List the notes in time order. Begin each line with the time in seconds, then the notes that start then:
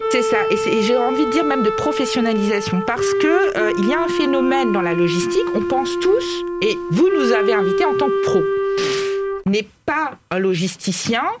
0.00 A4
2.95 G4
3.55 F4
7.06 G4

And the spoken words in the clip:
C'est ça, et, j'ai envie de dire même de professionnalisation, parce que il y a un phénomène dans la logistique. On pense tous, et vous nous avez invités en tant que pro n'est pas un logisticien,